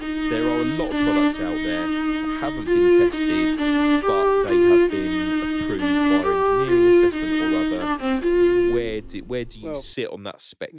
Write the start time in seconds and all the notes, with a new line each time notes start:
0.00 D#4
0.91 D4
1.33 D#4
2.66 F4
3.12 D#4
3.58 D4
4.02 G4
4.48 F4
4.89 D#4
5.79 D4
6.23 G4
6.67 F4
7.11 D#4
7.81 D4
7.99 C4
8.22 F4